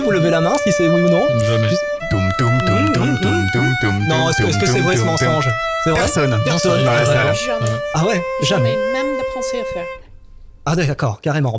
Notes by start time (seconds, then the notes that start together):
0.00 D5
2.00 E5
2.99 F#5
3.99 G5
4.52 F5
4.72 G5
4.97 E5
5.98 D5
7.98 C5